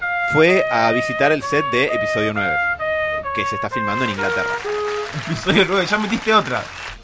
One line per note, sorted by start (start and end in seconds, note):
0.00 0.46 F5
0.47 1.40 D#5
1.40 1.87 C#5
1.87 2.33 D#5
2.35 2.78 F5
2.78 3.23 D#5
3.23 3.69 C#5
3.71 4.17 C5
4.17 4.63 A#4
4.64 5.10 G#4